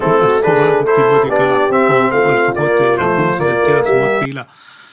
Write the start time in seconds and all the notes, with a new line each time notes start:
0.00 A3 C4 E4 A4
0.20 F#4
0.42 D4 G#4 B4
0.85 E4 A4 C5
1.27 B3 D4 G4 D5
1.68 C4 E5
2.10 A3 F4 F5
2.55 A#3 D5
2.97 F3 A3 C5
3.37 A#3 D5
3.62 A3
3.85 G3 G4 E5